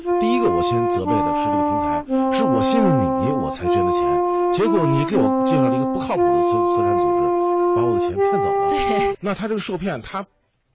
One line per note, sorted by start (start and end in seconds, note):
0.00 1.00 F4
1.00 2.02 D4
2.04 3.56 C4
3.58 4.59 F4
4.59 5.09 E4
5.09 6.10 C4
6.10 8.12 F4
8.12 9.13 G4